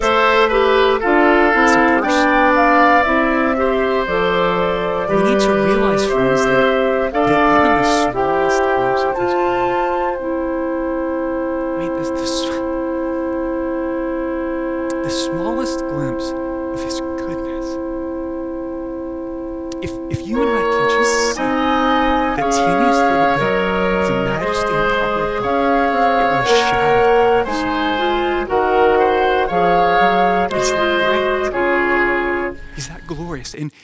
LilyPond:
<<
  \new Staff \with { instrumentName = "flute" } { \time 4/4 \tempo 4 = 59 e''4 f''4 g''8 f''8 e''4 | d''2 e''4 f''4 | g''4 a''4 g''2~ | g''1~ |
g''1~ | g''4 gis''4 f''4 dis''4~ | dis''4 f''4 fis''4 gis''4 | fis''4 f''4 dis''4 cis''4 | }
  \new Staff \with { instrumentName = "oboe" } { \time 4/4 c''8 b'8 a'4 d''4. c''8~ | c''4 b'4 c''4 d''4 | c''1~ | c''1~ |
c''1 | cis''4 dis''4 cis''2 | c''4 cis''2 c''4 | ais'8 c''8 cis''4 c''4 gis'4 | }
  \new Staff \with { instrumentName = "clarinet" } { \time 4/4 a'8 g'8 f'8 e'8 d'4 e'8 g'8 | a'4 g'2 a'4 | g'4 f'4 e'2~ | e'1~ |
e'1~ | e'4 dis'4 gis'4 ais'4 | gis'2 ais'4 dis'8 f'8 | fis'4 gis'4 fis'16 f'16 fis'8 f'4 | }
  \new Staff \with { instrumentName = "bassoon" } { \time 4/4 a4 d'8 c'8 b4 c'4 | f4 g4 c'4 d'4 | e'4 f'4 c'2~ | c'1~ |
c'1 | ais4 c'4 cis'4 fis4 | gis4 cis'8 c'8 ais4 gis4 | dis4 f8 fis8 gis4 cis4 | }
>>